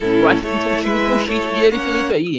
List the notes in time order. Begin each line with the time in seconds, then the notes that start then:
0.00 A2 C#4 E4 A4
0.42 A3 E4 A4 C#5
0.83 G#3 B4 E5
1.26 A3 A4 C#5
1.70 A#3 C#4 C#5 F#5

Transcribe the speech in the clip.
Eu acho que tem que ser um time com cheat de dinheiro infinito aí.